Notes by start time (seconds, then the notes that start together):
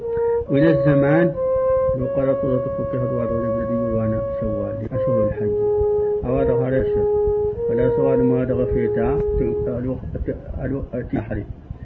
0.00 A#4
0.45 C#5
1.33 C5
1.98 C#5
4.90 C5
5.33 G#4
6.25 A#4
6.67 G#4
7.55 A#4
8.45 G#4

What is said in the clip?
وإن الزمان لو قرأت تفك هدوار ولبلدي وأنا شوال أشهر الحج أو هذا هذا أشهر فلا سواد ما دغ فيتا الوقت الوقت حري